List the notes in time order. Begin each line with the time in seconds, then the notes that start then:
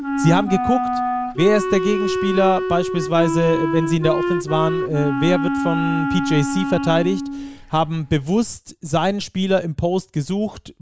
0.00 C#4
0.44 B3
1.35 F#4
3.12 E4
3.98 F4
4.44 F#4
4.89 C#4